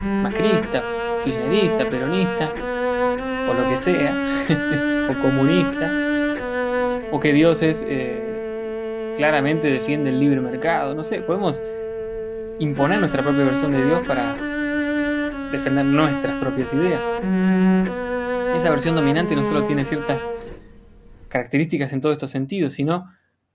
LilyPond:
\new Staff \with { instrumentName = "cello" } { \time 4/4 \tempo 4 = 94 g8 a8 ais4 a4 ais4 | b4 c'4 cis'4 d'4 | cis'4 d'4 b4 a4~ | a1~ |
a1 | d'8 cis'4 b8 cis'8 d'4. | cis'2 ais4 fis4 | b4. ais8 gis4 ais4 | }